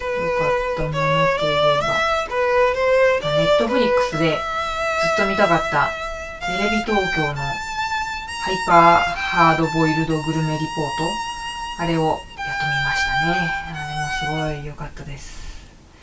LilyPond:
\new Staff \with { instrumentName = "violin" } { \time 4/4 \tempo 4 = 131 b'2 cis''4 d''4 | e''4 b'4 c''4 d''4 | b'4 e''2.~ | e''2 f''4 g''4 |
a''2 ais''4 f''4 | g''4 a''4 ais''2~ | ais''2. g''4~ | g''2 fis''2 | }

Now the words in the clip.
良かったものといえばネットフリックスでずっと見たかったテレビ東京のハイパーハードボイルドグルメリポートあれをやっと見ましたね。あれもすごい良かったです。